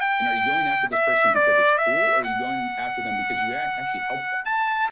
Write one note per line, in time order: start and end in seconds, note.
0.00 0.89 G5
0.91 1.34 E5
1.34 1.78 D5
1.78 2.22 E5
2.23 4.45 F#5
4.45 4.89 A5